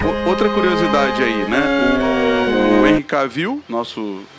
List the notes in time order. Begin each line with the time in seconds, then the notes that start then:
0.00 G#3 G#4 C5 D#5
1.50 C#4 C#5 F5
1.99 A#3 A#4 F#5
2.45 G#3 D#4
2.51 C5